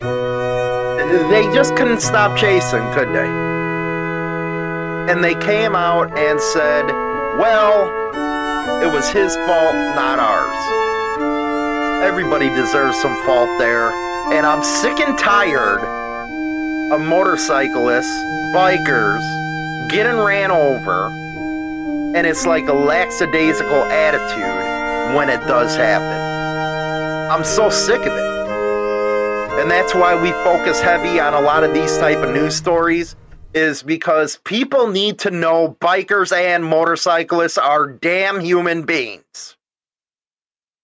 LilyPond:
<<
  \new Staff \with { instrumentName = "violin" } { \time 4/4 \tempo 4 = 59 dis''4 b'4 dis''4 e''4~ | e''1 | fis''4 gis''4 a''4 f''4 | g''4 a''2 gis''8 g''8~ |
g''1~ | g''2. f''4~ | f''4 g''2 dis''4 | c''4 f''2 dis''4 | }
  \new Staff \with { instrumentName = "trumpet" } { \time 4/4 fis'2 b'2~ | b'2 cis''2 | a'8 d''8 b'4 cis''4 d''4 | c''2 d''2 |
ais'1~ | ais'2 c''2 | ais'1 | gis'4 c''4 ais'8 gis'8 g'4 | }
  \new Staff \with { instrumentName = "trombone" } { \time 4/4 b2 fis'4 gis'4~ | gis'2 a'2 | fis'8 d'8 e'4. a'4. | g'4 f'2. |
dis'1~ | dis'1 | d'4 dis'2.~ | dis'2 d'4 ais4 | }
  \new Staff \with { instrumentName = "tuba" } { \time 4/4 b,4 dis4 b,4 e4~ | e2 a8 b8 cis'8 a8 | d'8 b8 e'8 d'8 cis'8 a8 d'4 | e'4 f'4 d'4 ais4 |
dis'2 dis2~ | dis4 dis'8 d'8 c'8 ais8 gis4 | ais4 dis2 g4 | gis4 a4 ais4 dis4 | }
>>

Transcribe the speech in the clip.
They just couldn't stop chasing, could they? And they came out and said, well, it was his fault, not ours. Everybody deserves some fault there. And I'm sick and tired of motorcyclists, bikers getting ran over. And it's like a lackadaisical attitude when it does happen. I'm so sick of it. And that's why we focus heavy on a lot of these type of news stories is because people need to know bikers and motorcyclists are damn human beings.